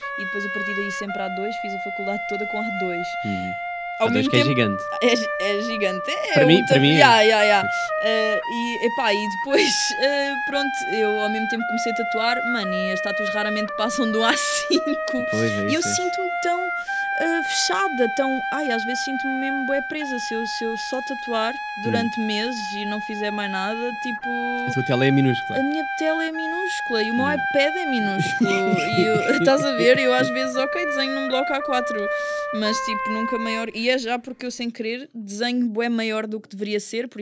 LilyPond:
\new Staff \with { instrumentName = "trumpet" } { \time 4/4 \tempo 4 = 57 cis''4 f''2. | d''2 g''4 f''8 dis''8 | ais''4 gis''4 g''4 f''4 | dis''4 d''4 dis''4 f''4 |
g''2. gis''4~ | gis''2. g''4~ | g''4 gis''4 g''4 f''4 | dis''4 d''8 dis''16 f''16 d''4 c''4 | }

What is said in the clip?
e depois a partir daí sempre A2. Fiz a faculdade toda com A2. Hum. Ao Há dois mesmo que é tempo, gigante. é, é gigante. É Para mim- para mim é. Ya, ya, ya. Eh, e, epá, e depois, eh, pronto, eu ao mesmo tempo comecei a tatuar, mano, e as tatuas raramente passam do A5. Pois é E eu é. sinto-me tão eh, fechada, tão. Ai, às vezes sinto-me mesmo bué presa. Se eu, se eu só tatuar durante meses e não fizer mais nada, tipo. A tua tela é minúscula. A minha tela é minúscula e o meu iPad é minúsculo. e eu, estás a ver? Eu às vezes, ok, desenho num bloco A4, mas tipo, nunca maior. E é já porque eu, sem querer, desenho bué maior do que deveria ser, por